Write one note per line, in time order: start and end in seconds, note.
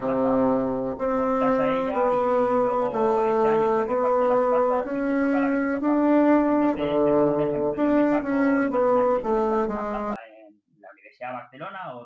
0.00 0.95 C3
0.98 1.93 C4
1.93 2.90 B3
2.93 3.87 A3
3.87 4.83 B3
4.84 5.80 C#4
5.80 6.76 D4
6.76 7.73 D3
7.76 8.22 D4
8.22 8.70 C#4
8.70 9.18 B3
9.23 9.67 A3
9.67 10.16 G#3